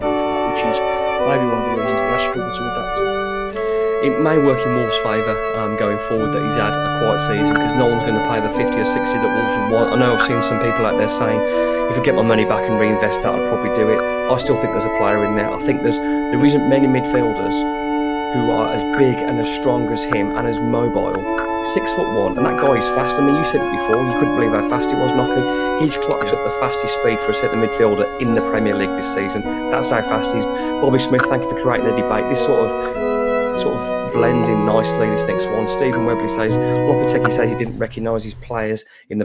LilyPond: <<
  \new Staff \with { instrumentName = "violin" } { \time 4/4 \tempo 4 = 51 d''4. e''8 fis''4 e''4~ | e''4~ e''16 fis''2 g''8.~ | g''16 fis''8 e''8 d''4 cis''4 d''8.~ | d''16 e''4 fis''2~ fis''8.~ |
fis''2 a''4 gis''4~ | gis''4 fis''4 f''2 | fis''2. dis''4 | e''8 dis''8 cis''2 b'4 | }
  \new Staff \with { instrumentName = "flute" } { \time 4/4 a'4 b'8 cis''8 d''4 cis''4~ | cis''4~ cis''16 d''4 a'4 b'8.~ | b'16 cis''4 b'4 ais'4 b'8.~ | b'16 a'2.~ a'8.~ |
a'2. d''4 | cis''4 a'8 b'8 cis''2~ | cis''4 b'2.~ | b'2 ais'4 fis'4 | }
  \new Staff \with { instrumentName = "saxophone" } { \time 4/4 fis'4. g'8 a'2~ | a'2~ a'16 d'4.~ d'16~ | d'16 cis'4 d'8 e'8 fis'4.~ fis'16~ | fis'16 e'4 d'2~ d'8.~ |
d'2 e'4 fis'4 | f'4 fis'4 gis'2 | cis'4 dis'8 cis'8 dis'8 e'8 fis'4 | b4 gis'4 fis'8 e'8 dis'4 | }
  \new Staff \with { instrumentName = "tuba" } { \time 4/4 d'8 cis'8 b4 fis8 g8 a4~ | a4~ a16 d4 d'8 cis'8 b8.~ | b16 ais4 b4 fis4 b8.~ | b16 cis'4 d'2~ d'8.~ |
d'2 cis'4 b4 | cis'8 d'4. cis'2 | ais4 b4. cis'8 b8 ais8 | gis8 fis8 e4 fis4 b,4 | }
>>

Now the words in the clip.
on him for that, which is maybe one of the reasons he has struggled to adapt it may work in Wolves' favour um, going forward that he's had a quiet season because no one's going to pay the 50 or 60 that Wolves would want. I know I've seen some people out there saying, if I get my money back and reinvest that, I'd probably do it. I still think there's a player in there. I think there's there isn't many midfielders who are as big and as strong as him and as mobile. Six foot one, and that guy is fast. I mean, you said it before. You couldn't believe how fast he was, Nocky. He's clocked yeah. up the fastest speed for a centre midfielder in the Premier League this season. That's how fast he's. Bobby Smith, thank you for creating the debate. This sort of sort of blends in nicely. This next one, Stephen Webley says Lopetegui says he didn't recognise his players in the